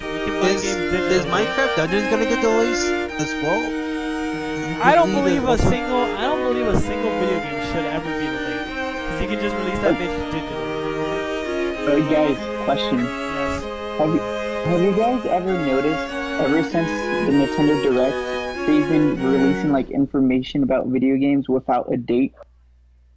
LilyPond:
<<
  \new Staff \with { instrumentName = "violin" } { \time 4/4 \tempo 4 = 97 dis''4 f''4 g''4 gis''8 g''8 | f''4 g''4 fis''2~ | fis''4 f''4 dis''4 f''4~ | f''4 g''2 f''4~ |
f''8 dis''2.~ dis''8~ | dis''4 e''4 dis''2~ | dis''4 f''4 fis''4 gis''4 | ais''4 gis''2 fis''4 | }
  \new Staff \with { instrumentName = "violin" } { \time 4/4 ais'4. c''8 d''4 c''4~ | c''8 ais'2.~ ais'8~ | ais'4. gis'8 fis'4 b'4 | ais'2 c''2 |
ais'2. gis'8 ais'8 | c''4 cis''4 c''2~ | c''4 cis''2 b'4 | ais'4 dis''4 cis''8 b'8 ais'4 | }
  \new Staff \with { instrumentName = "viola" } { \time 4/4 g'4 f'4 ais'4 dis'4 | f'4 dis'2.~ | dis'4 d'4 dis'2 | d'4 dis'2. |
d'4 g'4. f'8 dis'4 | gis'1~ | gis'2 cis'4 dis'8 f'8 | fis'2 f'4 cis'4 | }
  \new Staff \with { instrumentName = "cello" } { \time 4/4 dis'4 d'4 c'8 ais8 c'4 | d'4 dis'2 dis4~ | dis4 ais4 b8 ais8 gis4 | ais4 dis'8 d'8 c'8 ais8 gis4 |
ais4 dis4 dis'8 cis'8 c'4 | gis4 cis'4 gis2~ | gis4 cis'4 ais4 gis4 | dis'8 cis'8 b4 cis'4 fis4 | }
>>